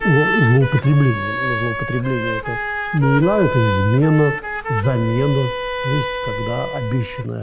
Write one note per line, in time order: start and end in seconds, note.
0.00 0.60 A4
0.61 0.81 B4
0.82 2.03 C#5
2.03 2.43 C5
2.43 3.01 G#4
3.01 3.21 A#4
3.21 4.01 B4
4.01 4.41 A4
4.42 4.62 G#4
4.64 4.82 A4
4.82 7.24 B4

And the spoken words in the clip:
о злоупотреблении». Но злоупотребление– это мейла, это измена, замена, то есть, когда обещанное